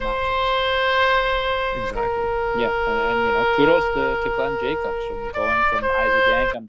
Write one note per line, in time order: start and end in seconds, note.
0.00 1.93 C5
1.95 5.33 A#4
5.33 5.82 D5
5.82 6.54 C5